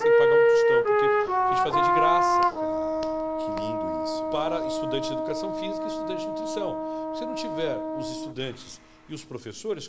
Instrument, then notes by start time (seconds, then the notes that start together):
trombone
0.00 A#4
0.84 G#4
1.27 F#4
1.72 F4
2.53 D#4